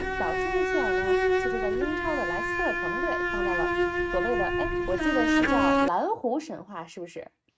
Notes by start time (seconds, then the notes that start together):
0.00 F#4
1.81 F4
4.98 D#4
5.45 C#4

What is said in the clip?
小舒梅切尔呢，就是在英超的莱斯特城队创造了所谓的，哎，我记得是叫蓝湖神话，是不是？